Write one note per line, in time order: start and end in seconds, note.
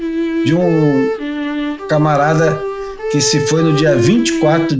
0.00 0.59 E4
0.60 1.18 A4
1.18 1.78 D4
1.78 2.96 G4
2.98 3.56 A4
3.56 3.85 G4
3.85 4.14 F4
4.15 4.74 E4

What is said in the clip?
de um camarada que se foi no dia 24